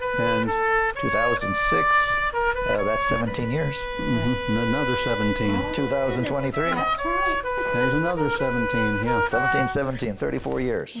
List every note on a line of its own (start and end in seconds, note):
0.00 0.46 B4
0.46 0.93 A4
0.95 1.40 C#5
1.40 2.33 D5
2.33 2.54 A#4
2.54 2.77 B4
2.77 3.24 C#5
3.26 6.51 B4
6.52 6.75 E5
6.76 6.97 D#5
6.97 7.43 C#5
7.43 8.13 B4
8.16 8.38 A#4
8.38 9.06 B4
9.06 9.29 A#4
9.31 9.77 F#4